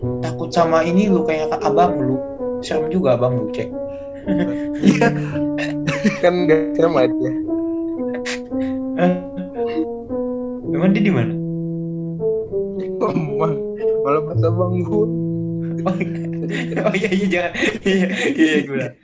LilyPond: \new Staff \with { instrumentName = "tuba" } { \time 4/4 \tempo 4 = 113 b,4 b4 ais4 gis8 d'8 | cis'8 b8 ais8 fis8 b4 cis'4 | d'4 d4 d'4 cis'4 | d'4 dis'4 e'4 b4 |
c'4 cis'4 ais4 b4 | e2. a8 g8 | fis4 gis4 a4 a,4 | e1 | }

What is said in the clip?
takut sama ini lu kayak abang lu. Serem juga abang lu cek. Iya. Kan gak sama aja. Emang dia di mana emang. Malah bahasa bang gue Oh, oh iya iya jangan. Iya iya gue